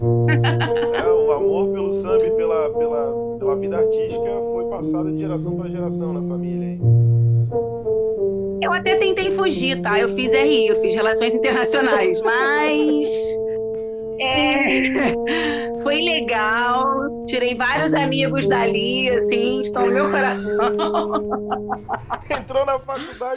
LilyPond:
\new Staff \with { instrumentName = "tuba" } { \time 4/4 \tempo 4 = 88 ais,4 ais8 a8 g4 a4 | ais4 g8 a8 ais4 dis4 | f2 ais,4 ais8 a8 | g4 a8 g8 f8 g8 a4~ |
a1~ | a4 d'8 c'8 ais2~ | ais2 dis4 g4 | gis4 g4 gis2 | }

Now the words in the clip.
é, o amor pelo samba e pela, pela, pela vida artística foi passado de geração para geração na família aí. Eu até tentei fugir, tá? Eu fiz RI, eu fiz Relações Internacionais, mas é, foi legal. Tirei vários amigos dali, assim, estão no meu coração. Entrou na faculdade.